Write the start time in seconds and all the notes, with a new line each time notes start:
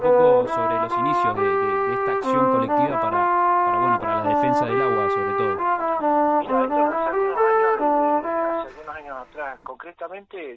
0.00 B3
0.45 E4
0.90 F4
1.36 G4
2.23 C4
2.67 D4
2.91 E4
3.11 F4
4.01 E4
4.23 D4
4.68 G4
5.58 F4
5.79 E4
6.00 D4
6.47 C4
6.69 D4
6.90 E4
7.12 G4
7.36 A4
7.79 D4
8.22 E4